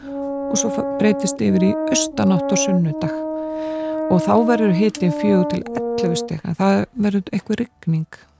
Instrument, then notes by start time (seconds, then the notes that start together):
horn
0.00 C#4
1.42 D#4
2.10 C#4
2.82 D#4
4.95 D4
5.62 A#3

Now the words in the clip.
og svo breytist yfir í austanátt og sunnudag. Og þá verður hitin fjög til 11 stig en það verður eitthvað ryggning